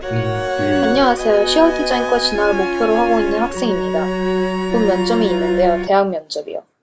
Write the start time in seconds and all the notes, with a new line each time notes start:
0.00 A#3 F#4 C#5 F#5
1.16 B3 D#5 G#5
2.32 C#4 F4 C#5
3.52 F#3 F#4 A#5
4.70 F4